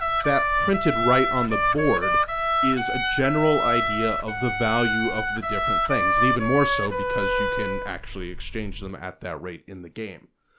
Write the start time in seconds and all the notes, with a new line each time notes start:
0.00 E5
0.23 D5
0.72 E5
1.50 D5
1.77 C#5
2.01 D5
2.27 E5
2.76 F#5
3.22 E5
4.27 F#5
5.41 E5
5.88 D5
6.39 C#5
6.90 B4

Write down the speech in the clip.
that printed right on the board is a general idea of the value of the different things, and even more so because you can actually exchange them at that rate in the game.